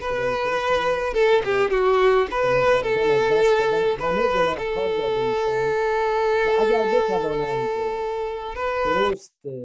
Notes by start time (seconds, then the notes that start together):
0.00 B4
1.13 A4
1.44 G4
1.70 F#4
2.31 B4
2.83 A4
3.99 B4
4.58 A4
8.55 B4